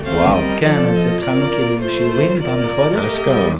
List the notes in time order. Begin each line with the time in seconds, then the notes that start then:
0.00 A3 C4 C5 F5
0.31 G3 A#4 D#5
0.59 F3 F4 A4 D5
0.94 D#5
1.19 A#3 A#4 D5
1.77 A3 C5
2.38 A#3 A#4 D5
2.96 A3 G4 D#5
3.26 G3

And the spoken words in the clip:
וואו, כן, אז התחלנו כאילו שיעורים פעם בחודש. אשכרה.